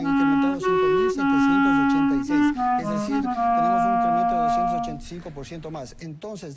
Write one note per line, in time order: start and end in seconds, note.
0.00 0.56 C#4
0.60 1.14 F#4
1.14 2.25 C#4
2.25 2.53 D4
2.53 2.81 B3
2.81 3.08 G#3
3.08 3.21 C#4
3.22 3.34 B3
3.34 5.01 A#3